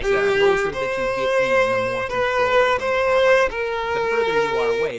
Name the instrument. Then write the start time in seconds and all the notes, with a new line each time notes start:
violin
0.02 G4
0.72 C5
2.09 B4
2.79 C5
3.50 A#4